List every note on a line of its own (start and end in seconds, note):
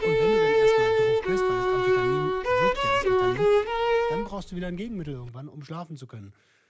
0.00 1.22 A4
1.24 2.44 F#4
2.44 2.75 B4
2.75 3.04 C#5
3.04 3.35 F#4
3.37 3.66 G#4
3.66 4.27 A#4